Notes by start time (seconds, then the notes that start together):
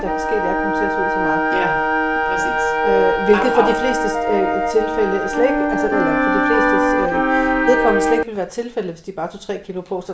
0.00 D#4 A#4 G5
2.37 D#3
3.58 D#4
4.13 F5
4.75 G5
5.32 D4
5.89 C4 D4 D5
6.50 B3
7.09 C4 D#4 G4
7.67 D#3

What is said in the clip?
der kan ske, det er at komme til at se ud som mig. Ja, præcis. Øh, hvilket Au, for au. de fleste øh, tilfælde slet ikke, altså, eller for de fleste øh, vedkommende slet ikke vil være tilfælde, hvis de bare tog 3 kilo på, så er